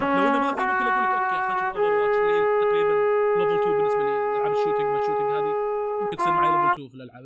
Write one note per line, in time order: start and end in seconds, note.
0.00 0.57 C#4
0.58 1.75 F#4
1.75 6.16 G#4
6.18 6.76 F4